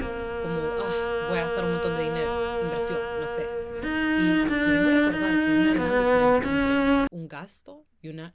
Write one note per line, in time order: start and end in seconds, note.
0.00 3.83 A#3
3.83 4.47 D#4
4.48 5.12 D4
5.12 5.76 D#4
5.77 6.42 B3
6.43 7.07 C#4